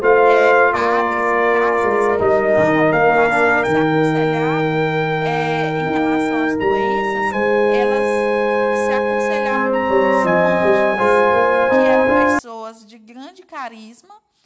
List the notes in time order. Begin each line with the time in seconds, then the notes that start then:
0.00 A3 F4 C5 F5
0.73 A#3 A#4 D5
1.83 G#3
2.18 G3 D#4 D#5
2.57 D#3
2.92 A#3 F5
3.29 D4
3.63 D#3 D#4 G5
5.86 D#4
6.59 G3 A#5
7.30 G#3 C5 G#5
9.50 C4
9.72 A#5
9.87 G3 C#5
10.23 F3 D#5 G#5
10.63 G3
10.98 G#3 F4 C5
11.32 A#3
11.70 C4 D#4
12.07 D4 F4